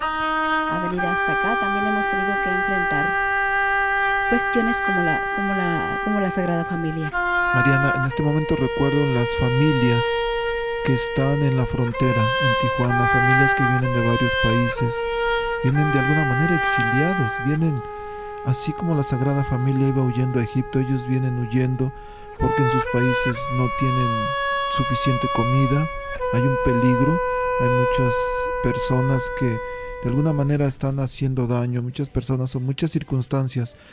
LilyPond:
\new Staff \with { instrumentName = "oboe" } { \time 4/4 \tempo 4 = 63 dis'4 g'2.~ | g'2.~ g'8 f'8~ | f'8 ais'2.~ ais'8~ | ais'8 c''4 g'4 c''4 ais'8~ |
ais'8 g'2 gis'4.~ | gis'2.~ gis'8 a'8 | b'8 cis''2. b'8~ | b'1 | }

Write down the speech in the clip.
a venir hasta acá, también hemos tenido que enfrentar cuestiones como la, como la, como la Sagrada Familia. Mariana, en este momento recuerdo las familias que están en la frontera, en Tijuana, familias que vienen de varios países, vienen de alguna manera exiliados, vienen así como la Sagrada Familia iba huyendo a Egipto, ellos vienen huyendo porque en sus países no tienen suficiente comida, hay un peligro, hay muchas personas que de alguna manera están haciendo daño, muchas personas o muchas circunstancias